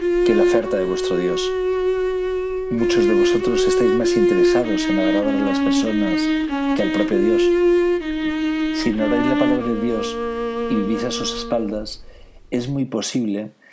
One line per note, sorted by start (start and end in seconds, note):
0.00 0.62 F4
0.62 2.78 F#4
2.78 3.39 F4
3.39 4.01 F#4
4.01 4.63 F4
4.64 5.22 D#4
5.22 5.84 C#4
5.86 6.48 D#4
6.49 6.78 C#4
6.78 7.09 D#4
7.10 8.00 F4
8.00 8.93 D#4
8.99 9.59 D4
9.59 11.75 A#3